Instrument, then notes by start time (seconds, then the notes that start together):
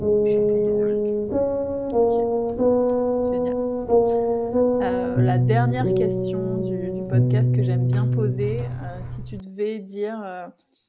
tuba
0.00 G#3
1.31 C#4
1.92 A#3
2.58 B3
3.87 A#3
4.52 B3
5.15 B2
5.83 F#3
7.11 B2